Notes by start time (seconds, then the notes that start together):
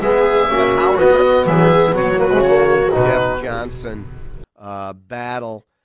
0.00 G#3 B3 G#4 E5
0.48 A#3 C#4 F#4
0.97 B3 D#5
1.46 E3 G#4 E5
1.92 F#3 F#4 C#5
2.16 A#3 B4
2.31 G#3
2.42 C#5
2.48 A#3
2.91 B2 D#4 B4